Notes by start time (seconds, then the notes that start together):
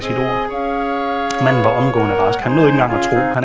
0.00 C4 G#4 D#5 G#5
0.48 C#4 C#5 F5
1.45 B3
1.91 A#3 A#4 F#5
2.39 G#3 D#4 C5 G#5
2.86 C#4 F4 G#4 F5
3.11 C4 D#4